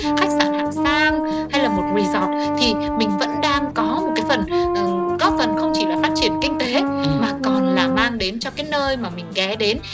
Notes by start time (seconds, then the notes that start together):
0.00 D4
0.73 D#4
1.49 D4
3.73 D#4
4.46 F4
5.18 D#4
6.68 C#4
7.38 C4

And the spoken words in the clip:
khách sạn hạng sang hay là một resort thì mình vẫn đang có một cái phần ờ, góp phần không chỉ là phát triển kinh tế Ừ. mà còn là mang đến cho cái nơi mà mình ghé đến